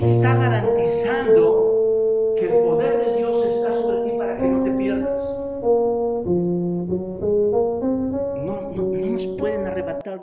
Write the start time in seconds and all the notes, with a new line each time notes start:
0.00 A#2
0.62 A#3
1.24 A3
2.48 A#3
4.38 C4
5.00 C#4
5.62 A#3
6.25 F3
6.89 F#3
7.21 G#3
7.52 A#3
7.81 C4
8.11 C#4
8.75 F#3
9.38 C#4